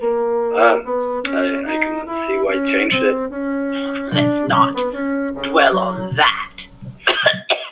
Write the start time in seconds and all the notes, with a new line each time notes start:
0.00 A#3
0.84 B3
1.23 C#4
1.65 D#4
2.06 E4
2.48 C#4
2.90 C4
3.29 C#4
4.12 D4
4.50 C#4
4.74 B3
4.92 C#4
5.35 C#3
5.71 F#3